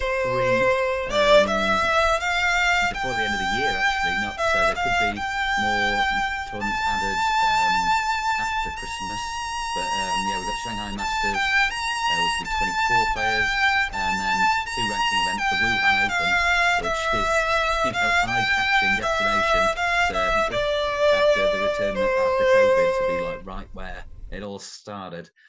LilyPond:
\new Staff \with { instrumentName = "violin" } { \time 4/4 \tempo 4 = 82 c''4. d''8 e''4 f''4 | g''2 e''8 f''8 g''4~ | g''4 a''2. | ais''2. a''8 g''8 |
ais''4 a''4 g''4 a''4 | ais''4 g''4 f''4 e''4~ | e''8 f''8 g''4 e''4 f''8 e''8 | d''2 c''2 | }